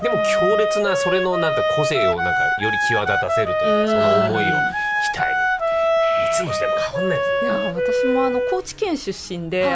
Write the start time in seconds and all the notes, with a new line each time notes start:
0.00 D#5
0.84 C#5
1.30 D#5
1.93 E5
2.16 F#5
2.59 G#5
3.04 F#5
3.26 E5
3.44 D#5
3.86 E5
4.32 F#5
4.72 G#5
5.16 F#5
5.59 E5
6.46 D#5
6.92 C#5
7.75 B4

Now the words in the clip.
でも強烈なそれのなんて個性をなんかより際立たせるというかその思いを額にいつの時代も変わんないですね。いや私もあの高知県出身で、はい。